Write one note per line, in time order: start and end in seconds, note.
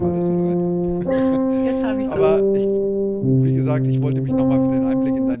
0.00 1.04 F3
1.04 2.11 C4
2.14 3.21 G3
3.21 4.28 C3
4.28 5.35 C4